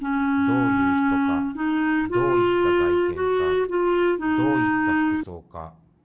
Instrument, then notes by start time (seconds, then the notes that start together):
clarinet
0.00 C#4
1.55 D#4
2.09 F4
3.13 F#4
3.68 F4
4.18 D#4